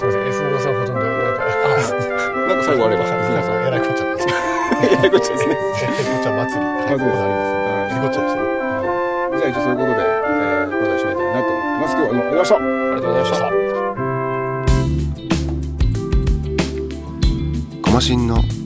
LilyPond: <<
  \new Staff \with { instrumentName = "trumpet" } { \time 4/4 \tempo 4 = 129 d''2 e''4 f''4 | g''8 f''8 e''4 f''2 | g''4 a''2 ais''4~ | ais''4 a''2 g''4~ |
g''2. a''4 | g''4 a''8 g''8 f''4 g''4 | a''2 g''8 f''8 e''4 | d''2 c''2 | }
  \new Staff \with { instrumentName = "horn" } { \time 4/4 b'2 c''2 | d''4 c''2.~ | c''2 d''2~ | d''4 dis''4 d''8 c''8 b'4~ |
b'4 c''2.~ | c''8 d''8 e''4 d''4 c''4~ | c''4 f''8 e''8 d''4 c''4~ | c''4 b'4 g'2 | }
  \new Staff \with { instrumentName = "trombone" } { \time 4/4 g'2. a'4 | g'2 a'2 | g'4 f'2 g'4~ | g'2 fis'4 d'4~ |
d'4 e'8 f'8 g'8 e'8 f'4 | g'8 f'8 a'2 g'4 | f'2 g'2 | a'4 g'8 f'8 e'2 | }
  \new Staff \with { instrumentName = "tuba" } { \time 4/4 g2 c'8 b8 a4 | b4 c'4 f2 | e'4 f'8 e'8 d'8 c'8 ais8 a8 | g4 c'4 d'4 g4~ |
g4 c'8 d'8 e'8 c'8 f'4 | e'8 d'8 cis'8 a8 d'4 e'4 | f'8 e'8 d'8 c'8 b4 c'4 | f4 g4 c2 | }
>>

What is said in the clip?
すみません。S ンゴさんほとんどなんか なんか最後あればあ泉川さん。えらいこっちゃなんですえらいこっちゃですね。えらいこっちゃ祭り。はい祭りここありますんで。はい。えらいこっちゃでしたね。はい。じゃあ一応そういうことで、えーこの度は締めたいなと思ってます。今日はどうもありがとうございました。ありがとうございましたコマシンの